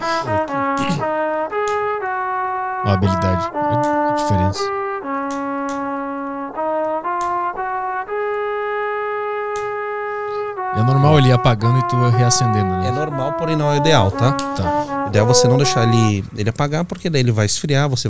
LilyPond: \new Staff \with { instrumentName = "trombone" } { \time 4/4 \tempo 4 = 119 e'8 dis'8 cis'4 dis'4 gis'4 | fis'2 e'4 d'4~ | d'4 g'4 cis'2~ | cis'4 dis'4 f'4 fis'4 |
gis'1~ | gis'4 fis'2 f'4 | fis'2 e'4 d'4 | cis'4 d'8 cis'8 b4 fis'4 | }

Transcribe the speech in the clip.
aqui. Ó, a habilidade. A, a diferença. E é normal ele ir apagando e tu reacendendo, né? É normal, porém não é ideal, tá? Tá. O ideal é você não deixar ele, ele apagar, porque daí ele vai esfriar, você